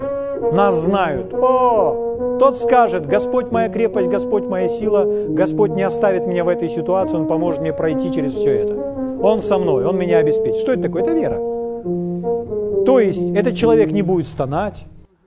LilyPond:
\new Staff \with { instrumentName = "tuba" } { \time 4/4 \tempo 4 = 137 cis'4 ais4 fis4 b4 | ais4 b4 ais4 b4 | fis4 b4. ais8 gis4 | dis4 ais2. |
dis'4 cis'4 c'4 gis4 | cis'8 c'8 ais8 gis8 g4 a4~ | a8 f8 ais2 f4 | ais8 gis8 g4 f4 dis4 | }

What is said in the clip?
нас знают. О, тот скажет, Господь моя крепость, Господь моя сила, Господь не оставит меня в этой ситуации, Он поможет мне пройти через все это. Он со мной, Он меня обеспечит. Что это такое? Это вера. То есть этот человек не будет стонать,